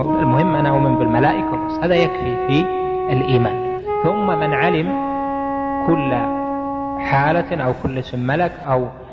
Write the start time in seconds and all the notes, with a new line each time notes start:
0.00 D#4
1.90 F#4
3.81 G#4
4.79 C#4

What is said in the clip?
المهم أنا أؤمن بالملائكة بس هذا يكفي في الإيمان. ثم من علم كل حالة أو كل اسم ملك أو